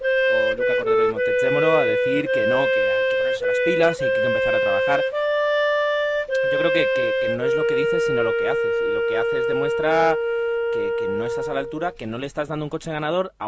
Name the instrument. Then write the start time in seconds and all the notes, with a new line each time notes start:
clarinet
0.00 C5
0.57 B4
0.84 A4
1.15 B4
2.24 C5
3.39 B4
3.98 C5
5.12 D5
6.28 C5
7.39 A#4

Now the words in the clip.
o Luca Cordero y Montezemolo a decir que no, que hay que ponerse las pilas y hay que empezar a trabajar. Yo creo que, que, que no es lo que dices, sino lo que haces. Y lo que haces demuestra que, no estás a la altura, que no le estás dando un coche ganador a